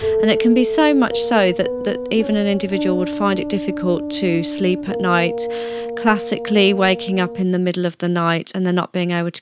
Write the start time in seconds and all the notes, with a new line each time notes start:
0.00 A3
1.09 A#3
1.61 B3
2.18 C#4
2.70 D4
4.87 A#3